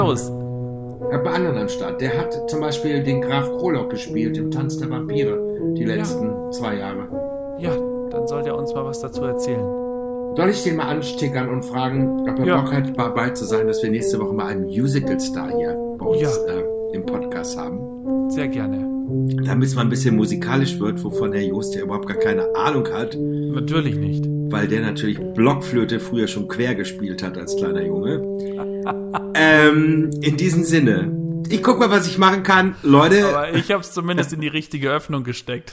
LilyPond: \new Staff \with { instrumentName = "tuba" } { \time 4/4 \tempo 4 = 59 b,4 b4 ais4 b4 | dis4 gis8 e8 b4 cis'8 b8 | ais4 b2~ b8. c'16~ | c'8. b8 a8 g4 c'8 ais8 a16~ |
a8. b4 c'4 c4 f16~ | f8. g4 a4 d4~ d16~ | d8. fis2~ fis16 g4~ | g4 d4 e4 fis4 | }